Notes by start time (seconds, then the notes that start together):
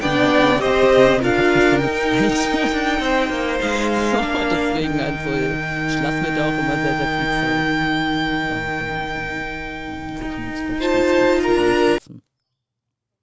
0.00 B3 D4 D5 G5
0.58 C4 G4 C5 D#5
1.19 D4 F4 A#4 F5
1.78 D#4 G5
2.72 D4
2.99 C4 C5
3.29 A#3
3.61 G#3 F5
4.18 A#3 D4 A#4
4.79 D#3 D#4 G5
10.21 D#4
10.79 F4 C5 A5
11.42 A#4 A#5
11.55 D4